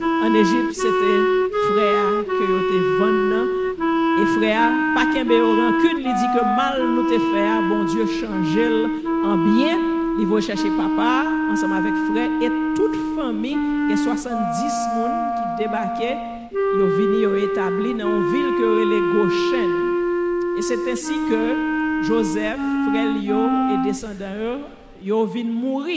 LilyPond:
\new Staff \with { instrumentName = "clarinet" } { \time 4/4 \tempo 4 = 80 e'4 fis'4 gis'4 fis'4~ | fis'4 e'4 dis'4 e'4 | b4 e'2 dis'4 | e'2 dis'2~ |
dis'2 d'4 ais4~ | ais2 g'2 | f'1 | dis'2 cis'4 c'4 | }